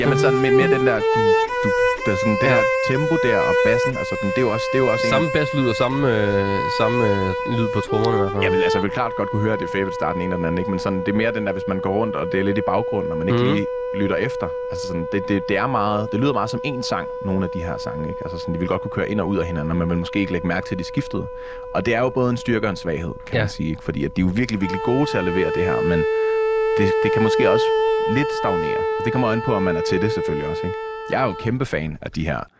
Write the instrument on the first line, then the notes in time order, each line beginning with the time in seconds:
violin
0.03 G4
0.98 A4
1.48 B4
1.99 C5
2.93 B4
3.93 C5
5.91 B4
7.87 G4
8.36 A4
8.87 B4
24.60 A4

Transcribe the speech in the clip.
Jamen sådan, men mere den der, du, du, der, sådan, det Ja. der tempo der og bassen, altså den, det er jo også, det er jo også en af- Samme basslyd og samme, øh, samme øh, lyd på trommerne i hvert fald. Jeg vil, altså, jeg vil klart godt kunne høre, at det er favorite start den ene eller den anden, ikke? men sådan, det er mere den der, hvis man går rundt, og det er lidt i baggrunden, og man ikke mm. lige lytter efter. Altså sådan, det, det, det, er meget, det lyder meget som en sang, nogle af de her sange. Ikke? Altså sådan, de vil godt kunne køre ind og ud af hinanden, og man vil måske ikke lægge mærke til, at de skiftede. Og det er jo både en styrke og en svaghed, kan ja. man sige. Ikke? Fordi at de er jo virkelig, virkelig gode til at levere det her, men det, det kan måske også lidt stagnere. Altså, det kommer an på, om man er til det selvfølgelig også. Ikke? Jeg er jo kæmpe fan af de her.